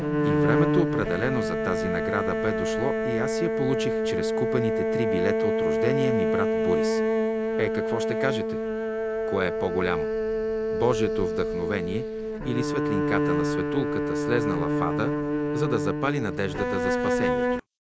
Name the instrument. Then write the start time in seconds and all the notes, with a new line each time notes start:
cello
0.00 D3
1.04 A3
12.40 D3
16.57 B3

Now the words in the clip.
и времето определено за тази награда бе дошло и аз я получих чрез купените три билета от рождения ми брат Борис. Е, какво ще кажете? Кое е по-голямо? Божието вдъхновение или светлинката на светулката слезнала в ада, за да запали надеждата за спасението.